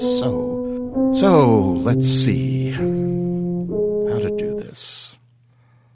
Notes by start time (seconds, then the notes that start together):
0.00 B3
0.94 C4
1.88 C3
2.77 F3
3.70 G#3